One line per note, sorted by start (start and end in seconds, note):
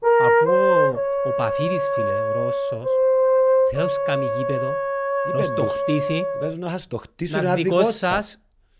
0.02 0.45 A#4
0.45 0.92 C5
0.94 2.81 C#5
2.81 3.74 C5
3.74 6.55 C#5